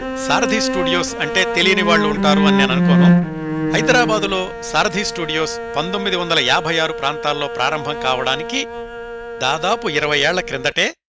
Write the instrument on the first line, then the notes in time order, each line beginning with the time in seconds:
cello
0.00 C4
1.07 A#3
1.61 G#3
2.16 G3
2.68 F3
3.22 D#3
4.30 A#3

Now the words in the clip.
సారథి స్టూడియోస్ అంటే తెలియని వాళ్ళు ఉంటారు అని నేను అనుకోను. హైదరాబాదులో సారథి స్టూడియోస్ పంతొమ్మిది వందల యాభై ఆరు ప్రాంతాల్లో ప్రారంభం కావడానికి దాదాపు ఇరవై ఏళ్ళ క్రిందటే